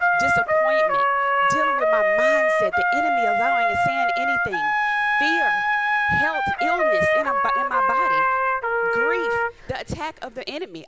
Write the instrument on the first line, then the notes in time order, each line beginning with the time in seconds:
trumpet
0.00 F5
0.46 D#5
0.89 C#5
1.79 D#5
2.72 F5
4.51 G#5
6.33 G5
6.58 F5
6.78 D#5
7.24 C#5
7.72 C5
8.62 A#4